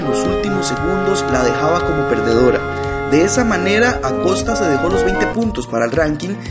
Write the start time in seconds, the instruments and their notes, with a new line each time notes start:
0.00 tuba G#3, saxophone C4, viola G#4, clarinet D#5
0.45 tuba C#3, saxophone C#4, clarinet F5
3.60 tuba C#4
4.01 saxophone G#3, tuba C4, clarinet D#5
4.45 saxophone C#4, tuba C#4, clarinet F5
4.90 tuba A#3, viola A#4, clarinet F#5
5.10 saxophone D#4, viola C5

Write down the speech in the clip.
en los últimos segundos la dejaba como perdedora. De esa manera Acosta se dejó los 20 puntos para el ranking